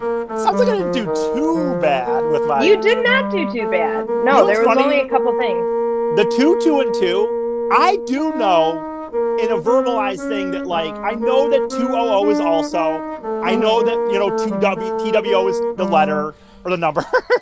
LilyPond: \new Staff \with { instrumentName = "bassoon" } { \time 4/4 \tempo 4 = 118 ais8 a8 g8 f8 dis4 f4 | ais4 a4 g4 a4 | ais4 c'4 ais2~ | ais1 |
dis'2 ais4 c'4 | cis'4 gis4 ais4 c'4 | d'4 dis'4 a4 ais4 | a8 g8 a4 ais4 g4 | }